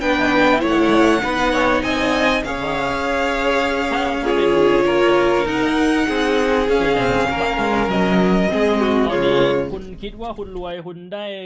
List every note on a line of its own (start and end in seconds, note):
0.00 0.62 B3
0.00 0.59 D4
0.00 0.60 B4
0.00 0.61 G5
0.59 1.23 A3
0.59 1.19 E4
0.59 1.21 C#5
0.67 1.82 F#5
1.21 1.82 B3
1.21 2.42 D#4
1.21 1.52 B4
1.52 1.82 C#5
1.82 2.43 C4
1.82 2.44 D#5
1.82 2.43 G#5
2.44 4.84 C#4
2.44 4.24 G#4
2.44 4.23 C#5
2.44 4.26 F5
4.23 5.45 F4
4.23 4.84 G#4
4.23 5.47 C#5
4.84 5.45 A#3
4.84 6.07 A#4
5.45 6.06 D#4
5.45 6.67 D#4
5.45 6.69 F#5
6.07 6.68 C4
6.07 7.28 G#4
6.68 6.97 C#4
6.68 8.48 C#4
6.68 7.90 F5
6.97 7.27 C4
7.29 7.57 A#3
7.29 8.51 A#4
7.57 7.87 G#3
7.87 8.47 F#3
7.87 9.08 D#5
8.48 9.11 G#3
8.48 9.09 C4
8.48 8.80 G#4
8.80 9.10 F#4
9.08 9.71 C#3
9.08 9.70 G#3
9.08 9.71 F4
9.08 9.69 C#5